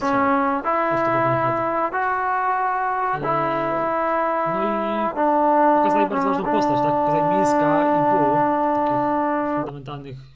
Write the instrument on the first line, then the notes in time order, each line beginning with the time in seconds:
trombone
0.00 C#4
0.64 E4
1.92 F#4
3.23 E4
5.15 D4
6.10 C#4
6.44 D4